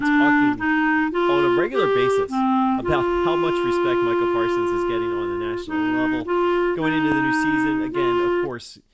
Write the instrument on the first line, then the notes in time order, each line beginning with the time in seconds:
clarinet
0.00 D4
0.57 D#4
1.11 F4
1.72 G4
2.28 C4
2.81 F4
5.66 D#4
6.25 F4
6.78 D#4
7.91 F4